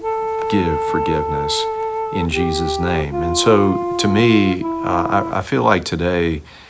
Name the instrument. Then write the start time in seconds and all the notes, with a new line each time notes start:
saxophone
0.00 A4
2.29 G4
3.07 F4
4.56 E4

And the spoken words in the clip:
give forgiveness in Jesus' name. And so, to me, uh, I, I feel like today